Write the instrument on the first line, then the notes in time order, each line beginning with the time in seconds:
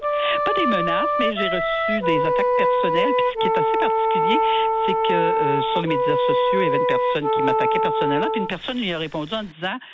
saxophone
0.00 D5
1.35 E5
2.00 B4
3.34 A4
5.85 B4
7.19 A4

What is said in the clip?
Pas des menaces, mais j'ai reçu des attaques personnelles. Puis ce qui est assez particulier, c'est que euh, sur les médias sociaux, il y avait une personne qui m'attaquait personnellement, puis une personne lui a répondu en disant